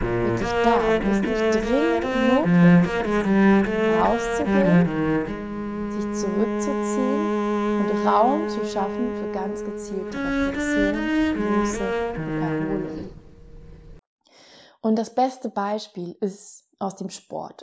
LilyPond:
\new Staff \with { instrumentName = "cello" } { \time 4/4 \tempo 4 = 148 ais,4 ais4 a8 g8 a4 | ais4 c'4 f4 ais8 gis8 | g4 a4 ais4 g8 f8 | dis4 gis2.~ |
gis1~ | gis1~ | gis4 cis'4 d'4 dis'4 | gis4 ais4 dis2 | }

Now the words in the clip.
wirklich da, wo es nicht dringend notwendig ist, rauszugehen, sich zurückzuziehen und Raum zu schaffen für ganz gezielte Reflexion, Muße und Erholung. Und das beste Beispiel ist aus dem Sport.